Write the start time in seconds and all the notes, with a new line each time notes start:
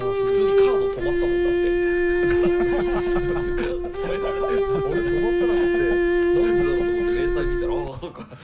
0.00 G4
0.99 F4
3.93 G4
4.91 F4